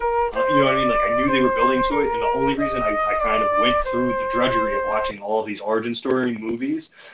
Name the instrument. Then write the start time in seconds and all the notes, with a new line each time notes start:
flute
0.00 A#4
0.35 C5
0.63 D5
1.27 C5
1.90 A#4
2.58 D#5
3.19 D5
3.84 C5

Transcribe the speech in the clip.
Uh, you know what I mean? Like I knew they were building to it, and the only reason I, I kind of went through the drudgery of watching all of these origin story movies,